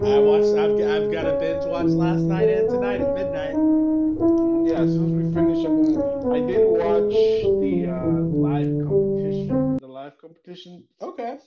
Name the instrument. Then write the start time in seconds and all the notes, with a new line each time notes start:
tuba
0.00 G#3
1.21 C#4
1.79 E3
2.38 A3
2.67 B3
2.98 C#4
3.53 D#4
4.20 E4
4.75 E3
5.35 E4
5.63 D#4
5.95 C#4
6.23 B3
6.53 A3
6.82 G#3
7.12 A3
7.43 G3
7.70 F3
8.02 E3
8.30 D3
8.89 G3
9.49 C4